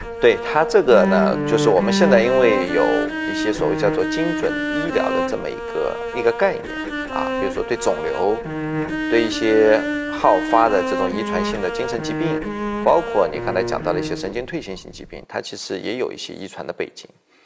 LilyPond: \new Staff \with { instrumentName = "cello" } { \time 4/4 \tempo 4 = 135 ais2 g4 d4 | g4 c'4 d'4 dis'4 | dis4 dis'4 d'4 c'4 | ais2. dis'8 d'8 |
c'4 ais2 dis4 | dis'4 d'2 dis'4 | c'4 gis4 ais4 dis4 | gis4 ais4 ais,4 dis4 | }